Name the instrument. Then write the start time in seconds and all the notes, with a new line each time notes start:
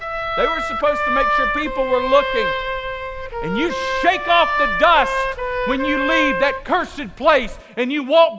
oboe
0.00 E5
0.85 D5
1.65 C5
3.31 A#4
3.68 C5
4.11 D5
4.94 C5
5.36 B4
5.78 C5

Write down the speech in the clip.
They were supposed to make sure people were looking. And you shake off the dust when you leave that cursed place and you walk